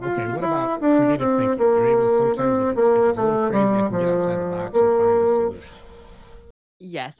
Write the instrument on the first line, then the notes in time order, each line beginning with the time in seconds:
bassoon
0.00 F4
0.40 E4
0.80 D4
1.18 C4
1.58 A#3
2.36 C4
2.75 A#3
3.16 A3
3.51 G3
3.91 F3
4.73 A#3